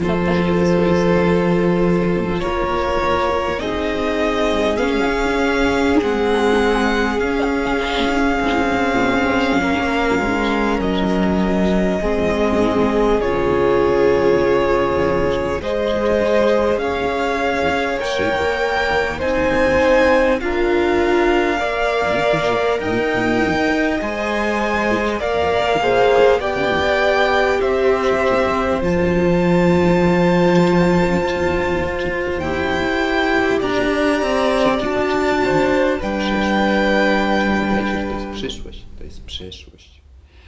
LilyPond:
<<
  \new Staff \with { instrumentName = "violin" } { \time 4/4 \tempo 4 = 50 c''2 cis''4 dis''4 | f''4 fis''4 f''2~ | f''4 dis''2 cis''4~ | cis''4 dis''4 f''4 g''4 |
gis''4 f''2 g''4 | gis''4 f''4 g''4 e''4 | a''2. g''4 | ais''4 a''4 g''2 | }
  \new Staff \with { instrumentName = "violin" } { \time 4/4 a'2 ais'4 gis'4~ | gis'1 | ais'2 gis'2~ | gis'4 c''4 cis''2 |
c''4 ais'4 d''4 dis''4~ | dis''4 d''8 c''8 d''4 c''4~ | c''1 | d''4. c''8 b'2 | }
  \new Staff \with { instrumentName = "viola" } { \time 4/4 f'2. dis'4 | cis'4 c'4 cis'2~ | cis'2 c'4 f'4~ | f'4 gis'2 ais'4 |
dis'4 f'4 ais'2 | c''4 ais'8 gis'8 g'2 | f'2. g'4~ | g'4 fis'4 d'2 | }
  \new Staff \with { instrumentName = "cello" } { \time 4/4 f2 ais4 c'4 | cis'4 gis4 cis'4 c'4 | ais8 gis8 fis4 gis4 cis4~ | cis4 gis4 cis'4 ais4 |
c'4 d'4 ais4 dis'4 | gis4 ais4 b4 c'4 | f2 f'4 e'4 | d'8 c'8 d'4 g2 | }
>>